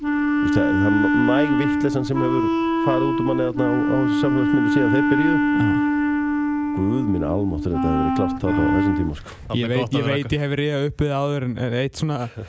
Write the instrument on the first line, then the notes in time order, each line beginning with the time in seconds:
clarinet
0.00 D4
2.12 E4
3.52 D4
7.69 C4
8.41 D4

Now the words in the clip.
það er næg vittlesan sem hefur farið út um manni á, á samfélagsmyndu síðan þeir byrjuðu. Já. Guð mín almáttur þetta hefur verið klart þarna á þessum tíma sko. Ég veit, ég veit, ég hefur ríðað uppið áður en eitt svona,